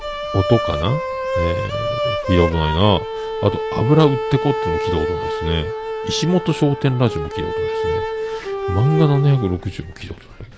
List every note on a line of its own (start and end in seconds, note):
0.00 0.84 D5
0.86 1.69 C5
1.69 2.23 D5
2.23 2.51 C5
2.51 2.79 A#4
2.82 7.02 A4
7.02 7.30 G#4
7.30 8.42 A4
8.43 9.56 G4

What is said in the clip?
音かな？えー、聞いたことないな。あと、油売ってこってのも聞いたことないですね。石本商店ラジオも聞いたことないですね。漫画760も 聞いたことない。